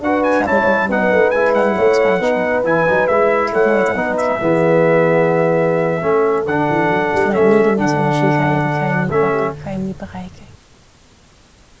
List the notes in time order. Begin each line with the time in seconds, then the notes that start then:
0.00 D4 F#4 B4 F#5
0.23 G#5
0.45 C#4 E4 C#5 A5
0.89 B3 D#4 B4 F#5
1.11 A3
1.30 G#3 E4 G#5
1.54 F#5
1.75 A3 C#5
2.19 B3 D#4 B4
2.64 E3 E4 G#5
2.87 F#3 D#4
3.07 G#3 E4 E5
3.51 A3 C#5 F#5
3.94 B3 D#4 B4
4.16 E5
4.40 E3 B3 G#4
6.01 A3 C#4 A4
6.46 D3 D4 F#5
6.70 E3
6.90 F#3
7.13 G3
7.33 A3 C#4 E5
7.76 D3 D4 F#5
9.09 A3 C#4 E5
9.30 G4